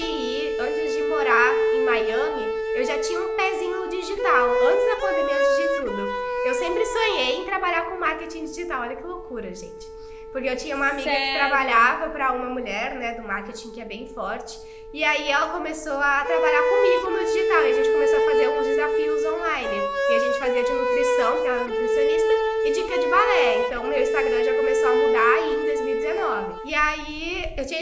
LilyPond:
\new Staff \with { instrumentName = "violin" } { \time 4/4 \tempo 4 = 72 a'1~ | a'4 b'4 cis''4 b'4~ | b'4 a'2.~ | a'1~ |
a'2.~ a'8 b'8~ | b'8 a'2. cis''8~ | cis''8 b'4. a'4. b'8~ | b'8 a'2.~ a'8 | }